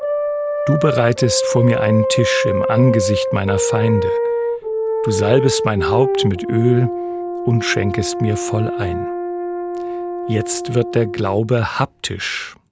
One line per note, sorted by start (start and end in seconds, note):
0.00 1.15 D5
1.16 3.44 C5
3.44 4.59 A#4
4.62 5.74 A4
5.74 6.31 G4
6.34 11.53 F4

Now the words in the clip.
Du bereitest vor mir einen Tisch im Angesicht meiner Feinde. Du salbest mein Haupt mit Öl und schenkest mir voll ein. Jetzt wird der Glaube haptisch,